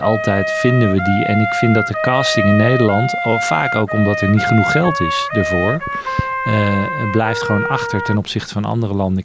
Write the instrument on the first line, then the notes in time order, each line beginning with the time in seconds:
trumpet
0.00 D#5
0.97 F5
1.93 D#5
2.88 F5
3.87 D#5
4.36 F5
4.83 C#5
5.29 D#5
5.79 C#5
6.05 C5
7.24 A#4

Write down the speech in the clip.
altijd, vinden we die? En ik vind dat de casting in Nederland, vaak ook omdat er niet genoeg geld is ervoor, blijft gewoon achter ten opzichte van andere landen.